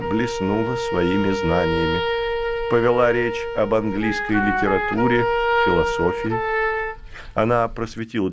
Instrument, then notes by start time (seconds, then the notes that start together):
oboe
0.00 A#4
4.00 G#4
4.32 F#4
4.65 G#4
4.96 A#4
6.30 A4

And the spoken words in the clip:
блеснула своими знаниями. Повела речь об английской литературе, философии. Она просветила